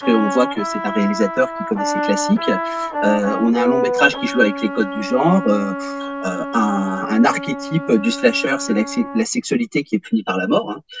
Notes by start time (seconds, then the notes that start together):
0.01 C#4
0.57 E4
1.77 D4
2.36 E4
2.92 D4
3.23 C#4
3.53 B3
4.14 C#4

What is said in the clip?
qu'on voit que c'est un réalisateur qui connaît ses classiques. Euh, on a un long métrage qui joue avec les codes du genre. Euh, euh, un, archétype du slasher, c'est la, sexualité qui est punie par la mort.